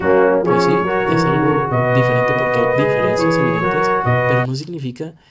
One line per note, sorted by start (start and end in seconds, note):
0.00 0.42 F#3
0.00 0.45 A#3
0.00 0.42 C#4
0.00 0.41 F#4
0.42 0.82 F3
0.42 0.86 C#4
0.42 0.83 G#4
0.42 1.70 C#5
0.82 1.04 F#3
0.82 2.77 F#4
0.82 1.68 A#4
1.08 1.29 E3
1.29 1.50 D#3
1.50 1.70 C#3
1.70 2.33 B2
1.70 3.61 B4
1.70 3.18 D#5
2.33 2.54 B3
2.54 2.75 A#3
2.76 2.98 G#3
2.76 3.62 G#4
3.00 3.18 F#3
3.18 3.60 E3
3.18 4.03 C#5
3.60 4.03 F#3
3.60 4.45 F#4
3.60 4.04 A#4
4.05 4.45 B2
4.05 4.45 B4
4.05 4.45 D#5